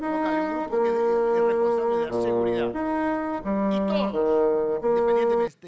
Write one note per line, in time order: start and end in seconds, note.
0.00 0.68 D#4
0.71 2.07 A#3
2.08 2.73 A#2
2.73 3.41 D#4
3.44 4.12 G3
4.12 4.80 D#3
4.81 5.48 A#3